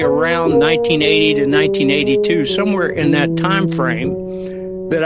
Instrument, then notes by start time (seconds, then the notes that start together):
tuba
0.00 B3
0.50 A#3
1.00 G#3
1.50 G3
2.00 G#3
2.46 F#3
3.00 E3
4.02 F#3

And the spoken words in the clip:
around 1980 to 1982, somewhere in that time frame, that